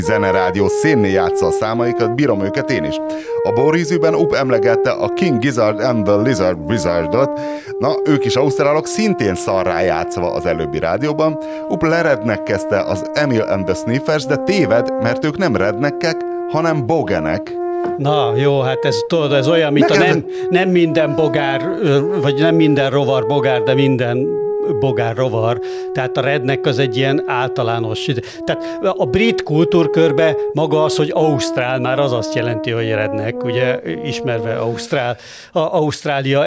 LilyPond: \new Staff \with { instrumentName = "horn" } { \time 4/4 \tempo 4 = 55 ais'8 gis'8 g'8 f'8 dis'4 ais'8 gis'8 | g'8 f'8 dis'4 d'4 g'4 | f'2 dis'2~ | dis'4 c'4 f'4. dis'8 |
f'8 gis'8 ais'8 dis'8 gis'8 fis'8 e'4 | gis'4 a'4 gis'4 fis'4~ | fis'2 e'8 fis'8 gis'4 | fis'8 e'8 dis'4 cis'8 b8 ais4 | }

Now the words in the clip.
zenerádió szénné játsza a számaikat, bírom őket én is. A Borizűben UP emlegette a King Gizzard and the Lizard Wizardot. Na, ők is ausztrálok, szintén szarrá játszva az előbbi rádióban. UP lerednek kezdte az Emil and the Sniffers, de téved, mert ők nem rednekkek, hanem bogenek. Na, jó, hát ez, tudod, ez olyan, mint Neked... a nem, nem minden bogár, vagy nem minden rovar bogár, de minden bogár rovar. Tehát a rednek az egy ilyen általános. Tehát a brit kultúrkörbe maga az, hogy Ausztrál, már az azt jelenti, hogy rednek, ugye, ismerve Ausztrál, a Ausztrália